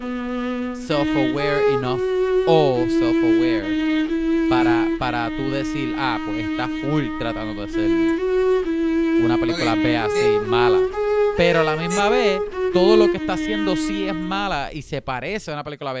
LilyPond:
\new Staff \with { instrumentName = "viola" } { \time 4/4 \tempo 4 = 132 b2 dis'4 gis'4 | fis'2 e'2 | dis'4 e'2 dis'4~ | dis'1~ |
dis'4 e'4 fis'4 e'4~ | e'4 dis'4 gis'4 fis'4 | gis'4 ais'4 gis'4. fis'8 | f'4 dis'2. | }